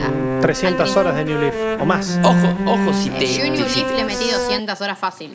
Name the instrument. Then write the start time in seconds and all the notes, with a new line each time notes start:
cello
0.00 C3
0.51 C4
1.27 A#3
1.52 A3
1.80 G3
2.06 F3
2.55 G3
3.09 C3
3.61 C4
4.10 B3